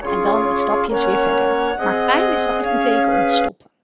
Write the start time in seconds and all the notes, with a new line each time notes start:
0.00 C#3 F4 G#4 C#5
0.88 A#3 C#4 C#5 F#5
1.78 C4 G#4 D#5
2.62 C#4 C#5 F5
3.08 B4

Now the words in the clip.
En dan in stapjes weer verder. Maar pijn is wel echt een teken om te stoppen.